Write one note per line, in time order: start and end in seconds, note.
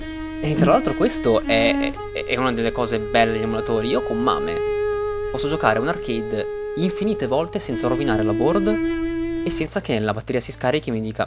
0.00 1.44 D#4
1.44 1.92 C#4
1.95 7.71 G#4
7.71 9.64 E4